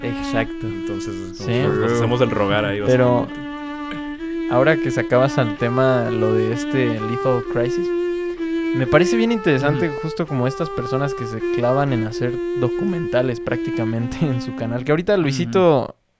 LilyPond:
\new Staff \with { instrumentName = "viola" } { \time 4/4 \tempo 4 = 129 cis'4 e'2 fis'4 | d'2 cis'4 d'4~ | d'4 e'2 d'4 | g'4 fis'4 d'4 g'4 |
f'2 e'4 f'4 | a'2 g'2~ | g'8 f'8 g'8 e'8 f'2~ | f'4 e'4 c'2 | }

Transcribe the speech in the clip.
Exacto. Entonces, es como, Sí. nos, hacemos el rogar ahí, Pero-. Ahora que sacabas al tema lo de este Lethal Crisis, me parece bien interesante justo como estas personas que se clavan en hacer documentales prácticamente en su canal. Que ahorita Luisito